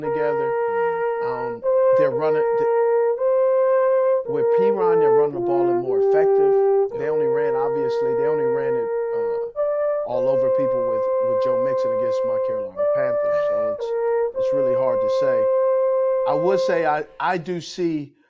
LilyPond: \new Staff \with { instrumentName = "horn" } { \time 4/4 \tempo 4 = 113 ais'2. c''4 | ais'2 c''2 | ais'4 a'4 f'4 g'4~ | g'4 ais'2.~ |
ais'2 d''4 c''4~ | c''1 | d''2 ais'4 c''4~ | c''1 | }